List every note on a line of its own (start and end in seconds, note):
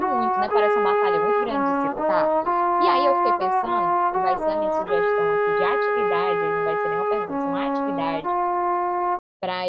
0.00 0.48 F#4
0.50 1.47 G#4
1.47 1.96 C#4
1.98 2.45 D#4
2.45 3.40 F4
3.40 3.64 F#4
3.65 4.13 F4
4.13 4.37 F#4
4.38 4.86 D#4
4.87 7.28 G#4
7.28 8.23 C#4
8.23 9.19 F4